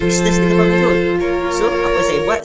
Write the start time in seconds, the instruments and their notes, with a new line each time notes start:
0.00 cello F3, viola F4, violin A4 C5
1.19 cello A#3, violin A#4 C#5